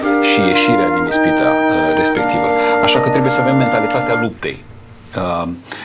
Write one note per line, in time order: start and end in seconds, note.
0.00 1.07 D4
0.00 0.52 G4
0.00 4.29 A#4
0.00 1.10 F5
0.52 1.06 F4
1.08 2.15 D#4
1.08 2.16 G5
2.15 4.30 A#3
2.15 4.29 D4
2.15 2.93 F5
2.93 3.20 D#5
3.24 4.31 F5